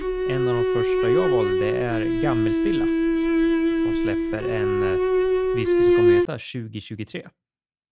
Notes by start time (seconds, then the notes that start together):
0.00 F#4
1.89 E4
4.40 F#4
5.64 F4